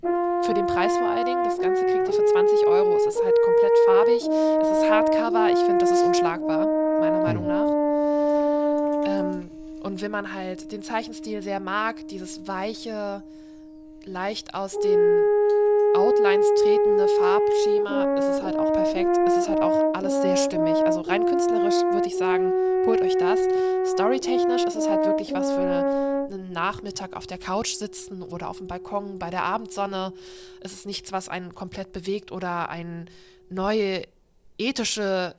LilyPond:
\new Staff \with { instrumentName = "horn" } { \time 4/4 \tempo 4 = 57 f'4. fis'8 gis'4 ais'4 | dis'4 f'4 dis'4 d'4~ | d'4 dis'2.~ | dis'2 gis'2~ |
gis'4 cis'8 dis'8 f'8 dis'8 cis'8 dis'8 | f'4 fis'2 f'8 dis'8 | cis'4 fis'2.~ | fis'1 | }